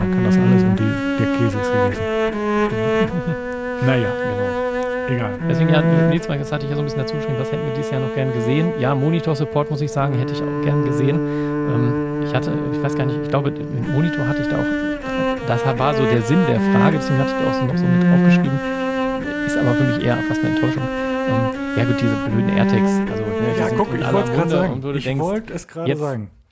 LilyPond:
\new Staff \with { instrumentName = "cello" } { \time 4/4 \tempo 4 = 78 fis4 cis'4 b8 a8 gis8 a8 | b2. e4 | a1~ | a4 d2.~ |
d2 d'4. c'8 | ais8 a8 ais8 g8 c'4 f4 | c'4 d'4 dis'4 c'4 | cis'4 g4 a4 ais4 | }